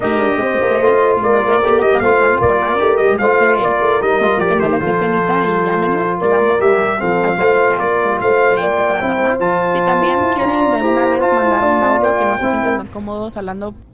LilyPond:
<<
  \new Staff \with { instrumentName = "trumpet" } { \time 4/4 \tempo 4 = 150 dis''2. d''4~ | d''8 dis''8 f''4 d''4. dis''8 | f''4 d''4 dis''4 d''8 c''8~ | c''2.~ c''8 d''8~ |
d''8 e''4 f''2 d''8~ | d''8 f''4 g''2 a''8~ | a''2 ais''2 | a''2 g''2 | }
  \new Staff \with { instrumentName = "horn" } { \time 4/4 ais'4 c''2 ais'4~ | ais'4 c''4 ais'2 | c''4 ais'2. | a'2.~ a'8 ais'8~ |
ais'4. a'4 c''4 ais'8~ | ais'8 c''4 d''4 c''4.~ | c''2 d''4 c''4~ | c''4 d''2 c''8 ais'8 | }
  \new Staff \with { instrumentName = "trombone" } { \time 4/4 g'2 f'2 | g'4 f'2 g'4 | f'2 dis'8 f'8 g'4 | f'1~ |
f'8 g'4 c'4 f'4.~ | f'2~ f'8 e'4 f'8~ | f'2. g'4 | f'2. e'4 | }
  \new Staff \with { instrumentName = "tuba" } { \time 4/4 dis'8 d'8 c'8 ais8 a4 ais4 | a8 g8 a4 ais4 a8 g8 | a4 ais8 a8 g4 f8 dis8 | f2.~ f8 ais8~ |
ais8 g4 f4 a4 ais8~ | ais8 a4 ais4 c'4 f8~ | f4 f'8 e'8 d'4 e'4 | f'8 e'8 d'8 c'8 ais4 c'4 | }
>>